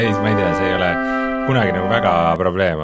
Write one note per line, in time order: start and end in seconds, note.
0.00 0.80 B3
0.00 0.80 D4
0.00 2.36 G4
0.00 0.79 D5
0.80 1.59 C4
0.80 1.59 E5
1.59 2.36 G3
1.59 2.36 B3
1.59 2.36 D5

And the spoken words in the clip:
ei, ma ei tea, see ei ole kunagi nagu väga probleem